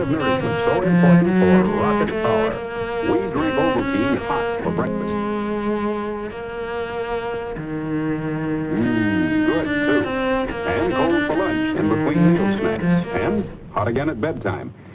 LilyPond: \new Staff \with { instrumentName = "cello" } { \time 4/4 \tempo 4 = 143 cis'8 c'8 ais4 f4 fis4 | gis4 a4 ais2 | c'4 cis'4 ais4 gis4~ | gis2. ais4~ |
ais2 dis2~ | dis4 dis'2 d'4 | c'4 ais4 c'8 d'8 dis'4 | dis4 f8 g8 a8 f8 ais4 | }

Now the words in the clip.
of nourishment so important for rocket power. We drink Ovaltine hot for breakfast. Mmm, good too. And cold for lunch and between meal snacks. And hot again at bedtime